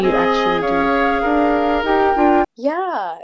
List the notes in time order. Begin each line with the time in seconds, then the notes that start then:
0.00 C4 G#4 D#5 G#5
0.61 C#4 C#5 F5
1.21 D4 A#4
1.82 D#4 G4 G5
2.15 D4 F4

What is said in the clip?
you actually do? Yeah,